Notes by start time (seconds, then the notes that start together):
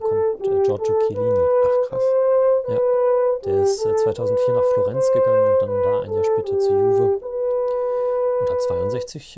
0.00 A4
0.40 G4
0.78 A4
1.14 B4
1.90 C5
2.64 B4
3.43 G4
3.78 A4
4.17 B4
4.93 C5
5.67 B4
6.07 A4
6.43 G4
7.22 B4